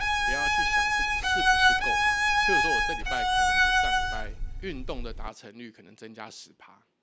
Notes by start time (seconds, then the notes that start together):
0.00 G#5
1.23 F#5
1.80 G#5
3.05 F#5